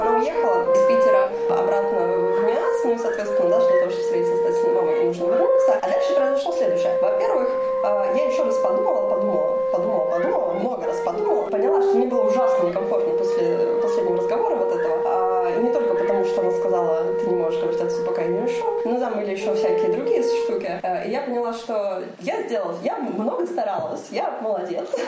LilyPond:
\new Staff \with { instrumentName = "horn" } { \time 4/4 \tempo 4 = 93 a'8 ais'8 c''4 ais'2~ | ais'4 c''4 ais'2 | c''4 cis''4 c''2~ | c''1~ |
c''8. ais'8 gis'8 g'4 c''4 ais'16~ | ais'1~ | ais'1~ | ais'2 a'4 ais'4 | }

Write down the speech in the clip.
Она уехала из Питера обратно в Миас, ну и, соответственно, да, для того, чтобы встретиться с Тайсиной мамой, ей нужно вернуться. А дальше произошло следующее. Во-первых, э, я еще раз подумала, подумала, подумала, подумала, много раз подумала, поняла, что мне было ужасно некомфортно после последнего разговора вот этого. А, не только потому, что она сказала, ты не можешь говорить отцу, пока я не решу, но там были еще всякие другие штуки. Э, и я поняла, что я сделала, я много старалась, я молодец.